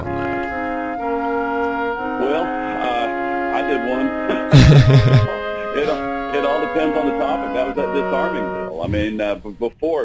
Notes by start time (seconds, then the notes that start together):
0.00 C#4 F4 G#4 F5
0.49 C4 D#4
0.96 A#3 C#4 A#4
1.94 C4 D#4 F#5
2.42 G#4
2.92 C#4 F4 F5
3.87 C4 D#4 D#5
4.85 G#3 G#4 C5
5.81 C#4 C#5 F5
6.30 B3
6.78 A#3 C#4
7.26 G#3 B4
7.75 F#3 F#4 A#4 D#5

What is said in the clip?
on that? Well, uh, I did one. it it all depends on the topic. That was that disarming bill. I mean, uh, b- before,